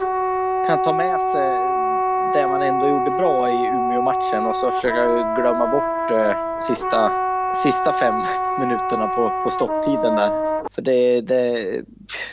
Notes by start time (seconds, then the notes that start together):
0.00 F#4
4.86 E4
6.80 F#4
9.66 D#4